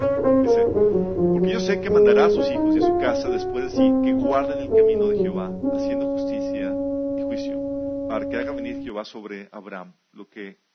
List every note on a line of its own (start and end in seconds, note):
0.00 0.21 C#4
0.23 0.46 C4
0.46 0.69 A#3
0.74 0.92 G#3
0.92 1.15 F#3
1.17 1.39 F3
1.39 1.86 F#3
1.88 2.35 G#3
2.37 2.54 C#4
2.54 2.77 D#4
2.81 3.04 F4
3.04 3.26 C#4
3.26 3.72 F#4
3.76 4.21 C4
4.21 4.68 C#4
4.70 4.93 A3
4.93 5.16 G#3
5.16 5.62 F#3
5.62 8.90 C#4